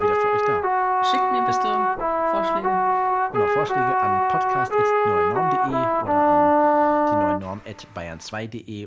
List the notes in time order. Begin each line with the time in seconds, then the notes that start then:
0.00 G#4
0.63 F#4
1.99 E4
2.63 F#4
3.34 G#4
3.68 F#4
4.70 G#4
5.35 F#4
5.71 E4
6.06 D4